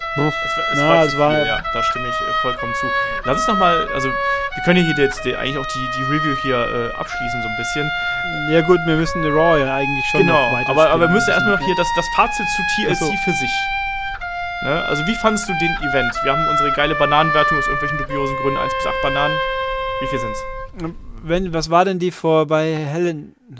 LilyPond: \new Staff \with { instrumentName = "oboe" } { \time 4/4 \tempo 4 = 93 e''2 fis''8 e''8 dis''4 | cis''4 dis''4 cis''4 fis''4 | dis''2. f''4~ | f''2 cis''4 gis''4~ |
gis''4 f''4 ais''4 gis''4 | g''2 f''2 | g''8 f''8 e''4 d''2 | c''1 | }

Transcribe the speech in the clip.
es, es Na, war, es war ja, da stimme ich äh, vollkommen zu. Lass uns noch mal, also wir können hier jetzt die, eigentlich auch die, die Review hier äh, abschließen so ein bisschen. Ja gut, wir müssen eine Raw ja eigentlich schon genau, noch weiter aber, aber wir müssen erstmal noch hier das, das Fazit zu TLC so. für sich. Ne? Also, wie fandest du den Event? Wir haben unsere geile Bananenwertung aus irgendwelchen dubiosen Gründen, 1 bis 8 Bananen. Wie viel sind's? Wenn, was war denn die vor bei Helen?